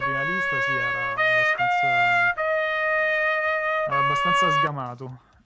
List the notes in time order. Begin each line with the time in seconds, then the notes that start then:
0.00 C#5
1.16 D#5
1.58 F5
2.37 D#5
3.90 C#5